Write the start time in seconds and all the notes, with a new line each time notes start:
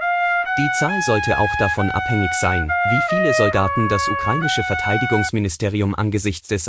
0.00 F5
0.45 F#5
0.88 G#5
1.77 F#5
2.68 F5
3.08 D#5
3.53 C#5
4.41 F#5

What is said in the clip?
die Zahl sollte auch davon abhängig sein, wie viele Soldaten das ukrainische Verteidigungsministerium angesichts des